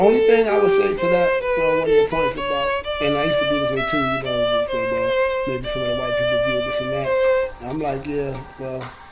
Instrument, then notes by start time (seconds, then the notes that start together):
violin
0.00 A4
0.48 G4
0.97 C5
1.41 B4
1.85 A4
2.10 B4
2.37 C#5
2.84 D5
3.76 E5
4.25 D5
4.67 C5
5.63 D5
7.03 C5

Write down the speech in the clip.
Only thing I would say to that, uh, one of your points about, and I used to be this way too. You know, we say, well, maybe some of the white people view it this and that. I'm like, yeah, well,